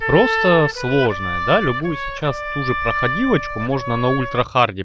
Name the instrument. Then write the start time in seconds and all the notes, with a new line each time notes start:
oboe
0.00 A4
0.75 B4
1.09 D5
1.83 C#5
2.23 D5
3.70 C#5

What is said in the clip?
просто сложная, да, любую сейчас ту же проходилочку можно на ультрахарде